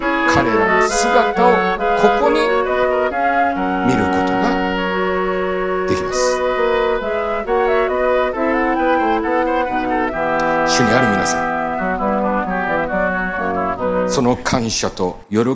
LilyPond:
<<
  \new Staff \with { instrumentName = "flute" } { \time 4/4 \tempo 4 = 135 cis''4. dis''8 f''4 fis''4 | f''4 cis''4 dis''4 f''4 | fis''2~ fis''8. cis''4~ cis''16~ | cis''4.~ cis''16 dis''2 e''16~ |
e''8. fis''8 e''8 dis''4 e''8 fis''8 g''16~ | g''8. fis''2 e''4~ e''16~ | e''2. b'4 | cis''8 d''16 e''16 d''8 cis''4. b'4 | }
  \new Staff \with { instrumentName = "oboe" } { \time 4/4 gis'4 a'4 b'4 cis''4 | b'4 cis''4 b'8 ais'8 gis'4 | ais'1~ | ais'4.~ ais'16 b'2~ b'16~ |
b'8. cis''4 b'4 a'4 b'16~ | b'16 c''8 a'8 c''8 b'8 a'8 g'4~ g'16~ | g'2~ g'8 fis'8 e'8 d'8 | g'4 fis'4. e'8 dis'4 | }
  \new Staff \with { instrumentName = "clarinet" } { \time 4/4 e'4. fis'8 gis'4 a'4 | gis'4. fis'4. cis'4~ | cis'2. fis'4~ | fis'2.~ fis'8. gis'16~ |
gis'8. fis'2 e'4~ e'16~ | e'4.~ e'16 dis'4 b4~ b16~ | b1~ | b2 ais4 fis4 | }
  \new Staff \with { instrumentName = "bassoon" } { \time 4/4 cis'8 b8 a4 gis4 fis4 | gis4 ais4 b4 cis'4 | fis1~ | fis4.~ fis16 b4 ais4 gis16~ |
gis8. ais4 b4 c'4 b16~ | b16 a8 b4 b,4 e4~ e16~ | e2~ e8 fis8 g4 | fis8 e8 fis4 fis,4 b,4 | }
>>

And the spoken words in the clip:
彼らの姿をここに見ることができます。主にある皆さん、その感謝と喜